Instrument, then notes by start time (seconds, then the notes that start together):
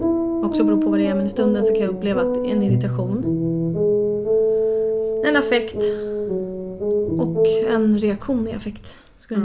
tuba
0.00 E4
0.50 D#4
1.03 C#4
1.36 B3
1.59 A3
1.84 F#3
2.13 B3
2.67 B2
3.22 E3
3.74 G#3
4.24 A3
5.74 G#3
6.27 F#3
6.80 G#3
7.07 E3
7.34 A3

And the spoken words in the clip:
också beror på vad det är, men i stunden så kan jag uppleva att en irritation. En affekt. Och en reaktion i affekt, skulle jag Mm.